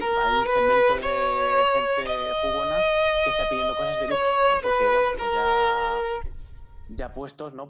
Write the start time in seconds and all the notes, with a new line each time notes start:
0.00 A#4
0.46 B4
1.02 C#5
2.05 D#5
4.10 C#5
4.63 B4
5.18 A#4